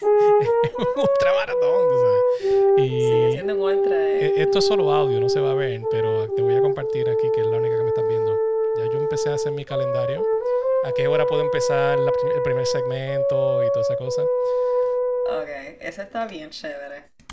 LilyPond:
\new Staff \with { instrumentName = "horn" } { \time 4/4 \tempo 4 = 124 gis'4 ais'8 b'8 cis''4 b'4~ | b'4 g'4 a'4 g'4~ | g'1 | a'4 g'4 a'2~ |
a'1 | cis''4 a'8 b'8 c''8 b'4.~ | b'2. cis''4~ | cis''4 b'2. | }